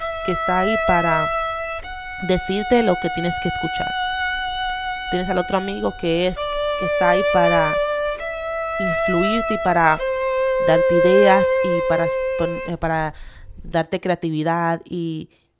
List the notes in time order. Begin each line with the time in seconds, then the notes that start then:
0.00 E5
1.83 F#5
6.36 D5
8.19 E5
9.98 C5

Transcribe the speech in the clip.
que está ahí para decirte lo que tienes que escuchar. Tienes al otro amigo que es que está ahí para influirte y para darte ideas y para, eh, para darte creatividad y,